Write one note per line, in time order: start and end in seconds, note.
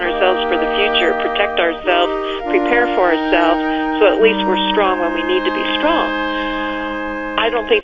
0.00 1.81 D#3
0.00 1.80 A#3
0.00 1.81 G4
0.00 2.39 D#5
1.82 2.42 D#4
1.82 2.43 G4
1.82 4.82 A#4
2.39 3.00 D4
2.39 3.00 F4
2.39 2.99 F5
2.99 7.79 D#4
2.99 4.19 D#4
2.99 4.19 G5
4.19 4.79 G3
4.19 4.80 A#5
4.80 7.80 G#3
4.80 7.81 C5
4.80 7.80 G#5